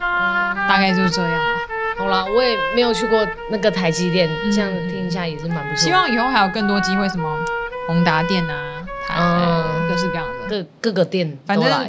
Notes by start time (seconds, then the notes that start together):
0.00 F4
0.55 G4
0.87 A4
1.10 A#4
1.68 A4
1.95 A#4
2.25 C5
2.80 A4
3.36 A#4
5.49 G#4
6.58 F#4
7.17 A#4
7.71 B4
8.86 C#5
9.41 B4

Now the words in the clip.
嗯，大概就是这样了。好啦，我也没有去过那个台积电，这样听一下也是蛮不错。希望以后还有更多机会，什么宏达电啊。嗯，各式各样的各各个店，反正